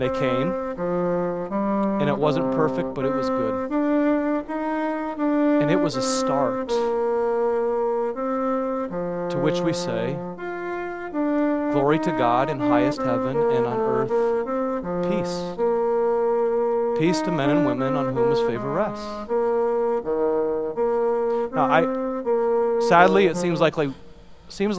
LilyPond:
\new Staff \with { instrumentName = "bassoon" } { \time 4/4 \tempo 4 = 81 c'4 f4 g4 c4 | c'4 d'4 dis'4 d'4 | c'4 ais2 c'4 | f2 f'4 d'4 |
dis'4 d'8 c'8 ais8 a8 ais8 c'8 | f4 ais2 dis'8 d'8 | c'8 ais8 gis4 ais4 dis4 | ais4 c'4 ais4 dis8 f8 | }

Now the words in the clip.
they came, and it wasn't perfect, but it was good. And it was a start to which we say, Glory to God in highest heaven, and on earth, peace. Peace to men and women on whom his favor rests. Now, I sadly, it seems like, like seems